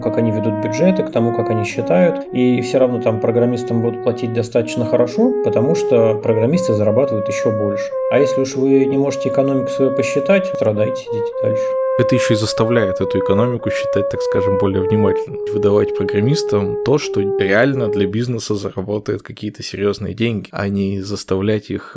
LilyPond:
\new Staff \with { instrumentName = "horn" } { \time 4/4 \tempo 4 = 106 dis'2 f'4 cis'4 | fis'1 | dis'4 gis'2 ais'8 c''8 | cis''2 c''4 gis'4 |
cis''2. c''8 ais'8 | c''2 cis''4 b'4 | cis''4 b'4 a'4 gis'4~ | gis'2 g'4 gis'4 | }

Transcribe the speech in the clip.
как они ведут бюджеты, к тому, как как они считают, и все равно там программистам будут платить достаточно хорошо, потому что программисты зарабатывают еще больше. А если уж вы не можете экономику свою посчитать, страдайте, идите дальше. Это еще и заставляет эту экономику считать, так скажем, более внимательно. Выдавать программистам то, что реально для бизнеса заработает какие-то серьезные деньги, а не заставлять их